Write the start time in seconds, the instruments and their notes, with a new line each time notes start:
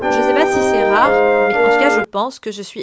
0.00 tuba B3, trombone D4, horn G4, trumpet G5
0.51 tuba C4, trombone D#4
0.76 tuba A#3
1.00 tuba G#3, horn C5, trumpet F5
1.52 tuba A#3, trombone D4, horn A#4
1.81 horn G#4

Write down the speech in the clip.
Je sais pas si c'est rare, mais en tout cas, je pense que je suis